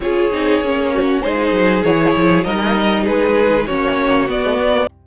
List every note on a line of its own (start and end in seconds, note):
0.00 0.28 C#4
0.00 0.32 F4
0.00 0.93 G#4
0.00 1.22 C#5
0.32 0.61 C4
0.32 0.62 D#4
0.61 1.23 A#3
0.61 1.23 C#4
0.93 1.24 F#4
1.22 1.51 G#3
1.22 1.84 D#4
1.22 2.45 G#4
1.22 1.83 C5
1.51 1.82 F#3
1.83 2.14 E3
1.83 2.45 E4
1.83 2.43 C#5
2.15 2.44 F3
2.43 3.05 G3
2.43 3.67 D#4
2.43 3.04 A#4
2.43 3.05 D#5
3.04 3.69 G#3
3.04 3.65 G#4
3.04 3.67 B4
3.66 4.29 A#3
3.66 4.28 C#4
3.66 4.87 F#4
3.66 4.28 C#5
4.28 4.87 B3
4.28 4.87 D5